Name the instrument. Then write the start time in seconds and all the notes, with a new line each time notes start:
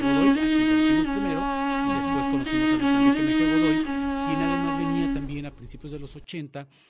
viola
0.00 C#4
0.35 D#4
1.04 C#4
2.45 D#4
2.80 C#4
3.14 D#4
3.85 C#4